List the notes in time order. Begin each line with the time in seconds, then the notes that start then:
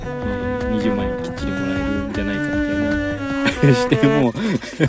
0.04 B3
1.38 C#4
2.13 D4
3.18 C#4
3.55 B3
3.90 A3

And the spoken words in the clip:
えー20万円きっちりもらえるんじゃないかみたいな 視点も